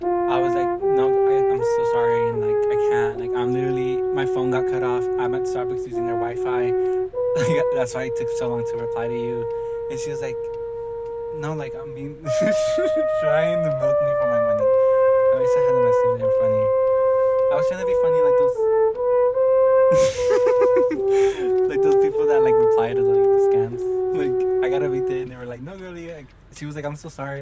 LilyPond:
\new Staff \with { instrumentName = "horn" } { \time 4/4 \tempo 4 = 76 f'4 g'4 ais'4 gis'4 | fis'2.~ fis'8 f'8 | fis'4 b'4 ais'2~ | ais'2.~ ais'8 dis''8~ |
dis''4. d''4 c''4 b'8~ | b'8 c''2 b'4 a'8 | b'8 c''4 b'4 g'8 fis'8 g'8 | a'4 g'4 fis'2 | }